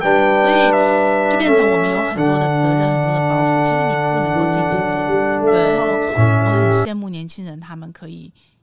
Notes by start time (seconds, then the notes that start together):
0.00 G3 D4 B4 G5
0.72 E5
1.43 A3 C#4 A4
2.15 D3 D4 F#5
4.32 E3
4.71 F#3
5.07 G3
5.40 A3 E5
6.16 A2 C#4
6.50 G4